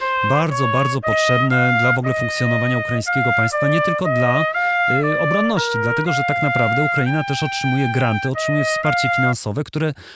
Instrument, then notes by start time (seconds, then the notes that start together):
trumpet
0.00 C5
0.50 C#5
1.02 D#5
1.49 F5
2.03 D#5
3.05 F5
3.51 D5
4.04 D#5
4.53 F5
5.03 D5
5.56 A#4
6.05 F5
7.05 G5
8.34 D#5
8.83 F5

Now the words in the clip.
bardzo, bardzo potrzebne dla w ogóle funkcjonowania ukraińskiego państwa, nie tylko dla y, obronności, dlatego że tak naprawdę Ukraina też otrzymuje granty, otrzymuje wsparcie finansowe, które